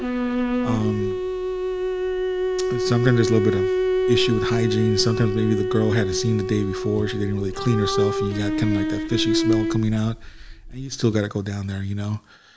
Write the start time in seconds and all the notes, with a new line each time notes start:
0.00 B3
0.80 F#4
7.54 G4
8.30 D#4
9.09 E4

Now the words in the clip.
um, sometimes there's a little bit of issue with hygiene. Sometimes maybe the girl had a scene the day before, she didn't really clean herself, and you got kind of like that fishy smell coming out, and you still got to go down there, you know.